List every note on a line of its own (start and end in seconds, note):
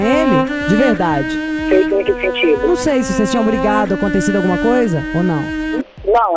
0.00 0.47 C4
0.47 0.95 D4
0.96 1.90 D#4
1.90 2.87 B3
2.89 3.85 C4
3.88 4.84 D4
4.84 5.81 D#4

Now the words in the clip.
ele? De verdade? Feito em que sentido? Não sei se vocês tinham brigado, acontecido alguma coisa ou não. Não,